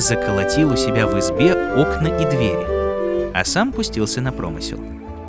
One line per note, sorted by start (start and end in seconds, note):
0.00 1.32 G4
0.00 0.69 D5
0.00 0.66 G5
0.08 0.70 B3
0.66 1.01 C4
0.66 1.65 C5
0.66 1.32 E5
1.01 1.33 E4
1.33 1.66 A3
1.33 1.70 F4
1.33 2.03 F5
1.65 2.00 G3
1.65 1.99 G4
1.65 1.98 B4
1.99 2.66 F3
1.99 2.65 A4
1.99 2.66 C5
1.99 2.34 E5
2.34 3.33 D5
2.66 3.32 G3
2.66 2.98 G4
2.66 3.32 B4
2.98 3.31 F4